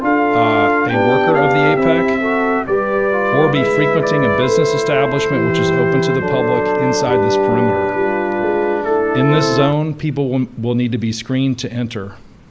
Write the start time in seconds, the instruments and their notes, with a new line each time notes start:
0.00 tuba D4, trombone F4, horn A4, trumpet F5
0.88 tuba B3, trombone D4, horn G4, trumpet G5
1.34 trumpet F5
1.76 tuba C4, trombone E4, trumpet E5
2.20 trombone F#4, horn A4
2.67 tuba G3, trombone G4, horn B4, trumpet D5
3.12 trombone F4
3.54 tuba G#3, trombone E4, trumpet E5
4.02 trumpet D5
4.42 tuba A3, trumpet C5
4.89 horn A4
5.31 tuba E3, horn G4
6.18 tuba F#3, trombone D4, horn A4
7.06 tuba G3, horn G4, trumpet B4
7.51 tuba F#3
7.94 tuba G3, horn F4
8.41 tuba G#3
8.83 tuba A3, horn E4, trumpet A4
9.26 trombone C4